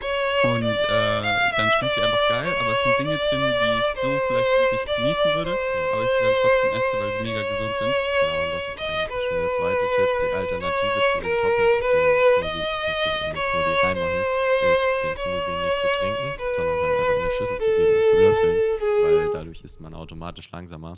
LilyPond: \new Staff \with { instrumentName = "violin" } { \time 4/4 \tempo 4 = 99 cis''4 d''4 f''8 e''8 d''4 | cis''4 d''4. c''4. | d''4 c''2. | cis''2~ cis''8 dis''8 b'4~ |
b'4. cis''4 ais'4 b'8~ | b'8 dis''4. cis''4 c''4~ | c''4 cis''2 b'4~ | b'4 a'2 gis'4 | }